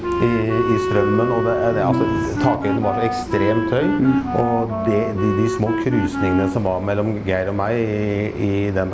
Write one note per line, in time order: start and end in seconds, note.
0.00 0.46 F4
0.46 1.86 F#4
1.88 2.32 E4
2.32 2.55 D4
2.57 2.79 C#4
2.79 3.26 B3
3.27 3.74 E4
3.77 4.00 D4
4.01 4.22 C#4
4.22 4.67 B3
4.67 5.13 A3
5.13 5.60 F#4
5.62 5.85 E4
5.86 6.09 D4
6.09 6.55 C#4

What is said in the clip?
i, i strømmen og det, det, altså, Takhøyden var så ekstremt høy. Og det, de, de små krusningene som var mellom Geir og meg i, i den